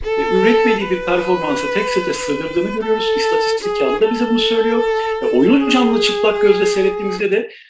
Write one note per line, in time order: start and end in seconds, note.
0.04 0.80 A4
0.80 2.80 B4
2.80 3.60 A4
3.61 4.01 G#4
4.02 5.59 A4
5.59 7.19 G#4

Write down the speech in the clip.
e, üretmediği bir performansı tek sete sığdırdığını görüyoruz. İstatistik kağıdı da bize bunu söylüyor. E, oyunu canlı çıplak gözle seyrettiğimizde de